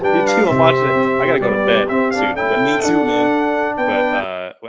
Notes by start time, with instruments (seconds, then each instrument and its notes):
0.00 tuba G3, trombone D4, horn B4, trumpet G5
0.26 trumpet F5
0.46 tuba C3, trombone C4, horn G4, trumpet E5
0.94 tuba C4
1.39 trombone G3, tuba B3, trumpet D5
1.88 trombone C4, tuba C4, trumpet E5
2.10 trombone D4, trumpet F5
2.33 tuba C#4, trombone E4, horn A4, trumpet G5
2.82 trombone D4, tuba D4, trumpet F#5
3.76 tuba B3, horn B4, trumpet G5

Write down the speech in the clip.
Me too. I'm watching it. I got to go to bed soon. But Me uh, too, man. but uh,